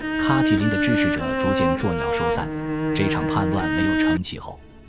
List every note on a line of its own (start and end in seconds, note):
0.00 0.59 D#4
0.59 1.18 D4
1.18 1.78 C4
1.79 2.39 A#3
2.39 3.59 D#3
3.59 4.17 D#4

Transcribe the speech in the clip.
卡提林的支持者逐渐作鸟兽散，这场叛乱没有成气候。